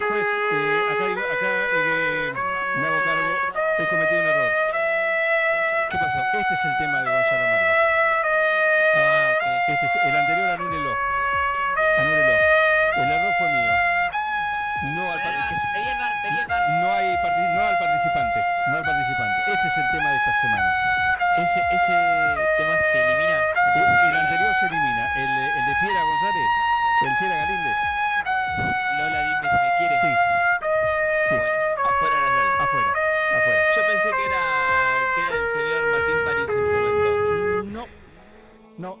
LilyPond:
\new Staff \with { instrumentName = "trumpet" } { \time 4/4 \tempo 4 = 51 gis'4 b'4 cis''4 dis''4 | e''4 fis''4 e''4 dis''4 | f''4 cis''4 dis''4 f''4 | gis''2 f''2 |
fis''4 gis''8 fis''8 f''4 dis''4 | f''8 fis''8 gis''4 ais''4 gis''4 | fis''4 f''4 dis''4 cis''4 | dis''4 c''4 ais'4 gis'4 | }